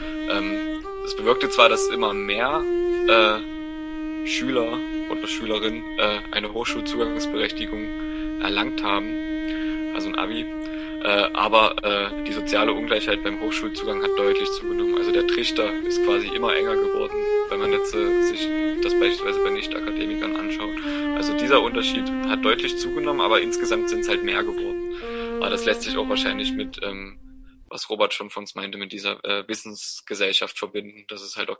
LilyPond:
\new Staff \with { instrumentName = "viola" } { \time 4/4 \tempo 4 = 72 dis'4 g'2 f'4 | dis'1 | d'4 dis'2.~ | dis'2~ dis'8 d'4 dis'8~ |
dis'8 g'4 f'4 dis'8 f'8 g'8~ | g'8 gis'8 g'8 f'8 dis'8 f'8 g'8 dis'8~ | dis'4 d'4 c'4 f'4~ | f'2 ais4 c'4 | }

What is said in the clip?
Ähm, es bewirkte zwar, dass immer mehr äh, Schüler oder Schülerinnen äh, eine Hochschulzugangsberechtigung erlangt haben, also ein Abi, äh, aber äh, die soziale Ungleichheit beim Hochschulzugang hat deutlich zugenommen. Also der Trichter ist quasi immer enger geworden, wenn man jetzt äh, sich das beispielsweise bei Nicht-Akademikern anschaut. Also dieser Unterschied hat deutlich zugenommen, aber insgesamt sind es halt mehr geworden. Aber das lässt sich auch wahrscheinlich mit, ähm, was Robert schon von uns meinte, mit dieser äh, Wissensgesellschaft verbinden, dass es halt auch